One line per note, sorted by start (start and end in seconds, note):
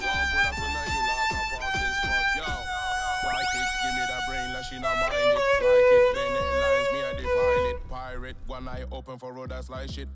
0.00 0.52 G5
0.52 1.59 A5
1.60 2.41 G5
2.42 4.83 F#5
4.83 5.09 E5
5.11 5.37 D5
5.37 5.61 C#5
5.61 6.14 B4
6.14 7.21 C#5
7.23 7.77 B4